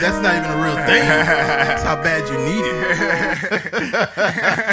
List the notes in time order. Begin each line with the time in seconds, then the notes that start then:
0.00 G3 D#4 A#4 D#5
0.22 F5
0.42 G#3 C5
0.83 A#3 D4 A#4
1.04 F4
1.24 D#3 A#3 G4 D#5
2.10 G#3 G#4 B4
2.30 A#3
2.53 B3 F#4
2.94 E3 E4 G#5
3.17 D#4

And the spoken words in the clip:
That's not even a real thing. That's how bad you need it.